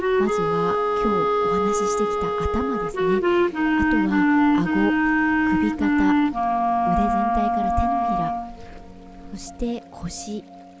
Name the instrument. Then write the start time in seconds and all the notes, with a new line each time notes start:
clarinet
0.00 F#4
0.26 G#4
2.94 F#4
3.21 F4
3.52 D#4
4.08 D4
4.63 D#4
5.77 D4
6.32 A#3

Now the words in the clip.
まずは今日お話ししてきた頭ですね。あとは顎首肩腕全体から手のひらそして腰